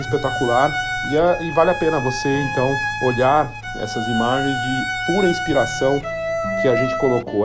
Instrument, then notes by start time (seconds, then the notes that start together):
violin
0.00 F#5
1.26 G#5
3.62 F#5
6.03 E5